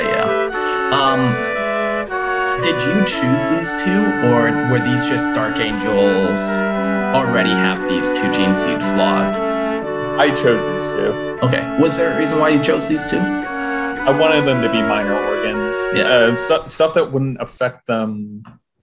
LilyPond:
<<
  \new Staff \with { instrumentName = "clarinet" } { \time 4/4 \tempo 4 = 116 e''4 fis''2 e''4 | fis''4 d''4 e''4 fis''4~ | fis''1 | e''2 fis''4 b'4 |
d''4 e''2 d''4~ | d''2 e''2~ | e''4 fis''2. | e''4 d''4 cis''2 | }
  \new Staff \with { instrumentName = "trumpet" } { \time 4/4 c''8 b'8 a'4 d''2 | cis''4 b'4 a'2~ | a'2. b'4~ | b'8 ais'8 b'4 ais'4 fis'4~ |
fis'4 b'4 a'2~ | a'1~ | a'2 cis''4 b'4~ | b'8 ais'8 b'4 ais'2 | }
  \new Staff \with { instrumentName = "clarinet" } { \time 4/4 a'8 g'8 fis'4 b'2 | fis'2 e'4 d'4~ | d'1~ | d'4 cis'8 b8 cis'4 d'4~ |
d'2 cis'4 fis'4~ | fis'2 cis'2~ | cis'4 d'4 cis'4 d'4 | e'4 fis'2. | }
  \new Staff \with { instrumentName = "cello" } { \time 4/4 a4 d'8 cis'8 b8 a8 gis4 | ais4 b4 cis'4 d'4 | d4 d'4. cis'8 b8 a8 | g2 fis4 b4~ |
b8 a8 g4 a4 d4~ | d2 a2~ | a4 d'4 ais4 b4 | cis'4 d'8 e'8 fis'2 | }
>>